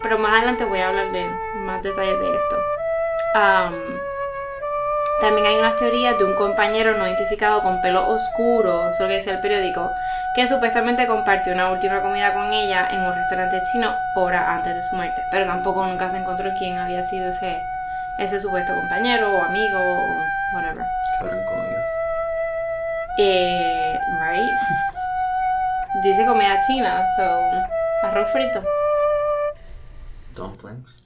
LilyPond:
\new Staff \with { instrumentName = "flute" } { \time 4/4 \tempo 4 = 65 a'2 d''4 e''4 | cis''4 d''2 e''4 | fis''4 e''4 fis''2~ | fis''1~ |
fis''1 | g''2~ g''8 fis''8 e''4~ | e''4 fis''4 g''4 fis''4 | g''4 fis''4 e''4 d''4 | }